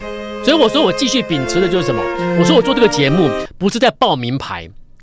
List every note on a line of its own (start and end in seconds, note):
0.00 1.31 G#3
0.00 1.32 G#4
0.00 1.93 C5
0.00 1.30 D#5
1.30 1.74 A3
1.30 2.62 F4
1.30 1.74 F5
1.74 2.18 A#3
1.74 2.16 C#5
1.97 2.35 A#4
2.16 2.60 F3
2.16 2.59 C5
2.35 2.57 A4
2.59 3.04 A#3
2.59 3.03 D4
2.59 3.02 A#4
2.59 3.04 A#4
3.03 3.45 C4
3.03 3.45 D#4
3.03 3.45 G4
3.03 3.45 D#5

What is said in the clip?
所以我说我继续秉持的就是什么？我说我做这个节目不是在报名牌